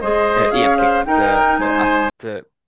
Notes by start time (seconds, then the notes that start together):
0.00 G#3 G#4 C5 D#5
0.51 C#4 C#5 F5
0.77 C5
1.05 D#4 A#4 G5
1.57 G#3 C5 G#5